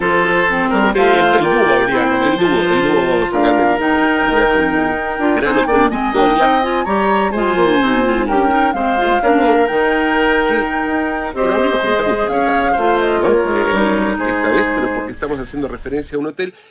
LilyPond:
<<
  \new Staff \with { instrumentName = "flute" } { \time 4/4 \tempo 4 = 127 c''2 f''4 g''4~ | g''4 a''2 f''4 | g''2.~ g''8 gis''8 | g''8 gis''8 g''4 gis''8 ais''4 gis''8~ |
gis''4. g''4 f''4.~ | f''8 g''2.~ g''8 | dis''2 f''4. dis''8 | cis''2 c''2 | }
  \new Staff \with { instrumentName = "oboe" } { \time 4/4 a'4. ais'8 c''4 d''4 | c''2. ais'4~ | ais'2.~ ais'8 c''8 | d''8 dis''2 cis''4 c''8~ |
c''4. ais'4 c''4 ais'8~ | ais'1 | c''2 cis''4 c''4 | ais'2 gis'2 | }
  \new Staff \with { instrumentName = "clarinet" } { \time 4/4 f'4 c'4 f'2 | e'4 f'2. | dis'2. f'8 dis'8 | d'8 c'8 d'8 dis'8 f'8 g'4 f'8~ |
f'8 dis'8 f'8 g'8 dis'8 c'8 f'8 d'8~ | d'8 dis'2.~ dis'8 | g'4 gis'2 f'4~ | f'4 dis'2. | }
  \new Staff \with { instrumentName = "bassoon" } { \time 4/4 f4. g8 a4 ais4 | c'4 f2 d'4 | dis'4 dis4 dis'4 d'8 c'8 | ais8 gis8 ais8 c'4 g4 gis8 |
ais8 c'4 cis'4 gis4 ais8~ | ais8 dis2~ dis8 dis'4 | c'4 gis4 cis'4 a4 | ais8 gis8 g4 gis2 | }
>>